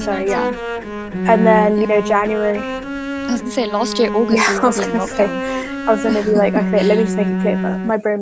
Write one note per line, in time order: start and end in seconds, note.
0.00 0.27 C#4
0.27 0.53 B3
0.53 0.82 A#3
0.83 1.11 G#3
1.13 1.68 F#3
1.68 2.25 G#3
2.26 2.54 A#3
2.54 2.83 C4
2.83 3.39 C#4
3.39 4.51 G#3
4.51 5.07 A#3
5.10 5.65 C4
5.65 6.21 C#4
6.24 7.90 F#3